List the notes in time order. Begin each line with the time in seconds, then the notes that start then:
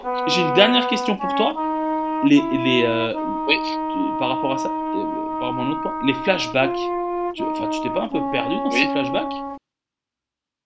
0.02 B3
1.16 C#4
1.52 D#4
2.31 E4
3.09 D#4
6.56 F4
7.34 D#4
8.06 C#4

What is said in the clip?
j'ai une dernière question pour toi. Les, les, euh, Oui. tu- par rapport à ça, euh, par rapport à un autre point, les flashbacks. Tu, enfin, tu t'es pas un peu perdu dans Oui. ces flashbacks?